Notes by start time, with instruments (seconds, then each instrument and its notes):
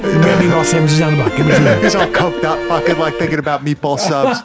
0.00 cello G3, viola G4, violin A#4 D5
0.42 cello D4, viola F4, violin F5
0.83 cello D#4, viola D#4, violin G5
1.25 cello A3, viola C4, violin C5 F5
1.65 viola F4, violin D#5
2.10 cello A#3, violin A#4 D5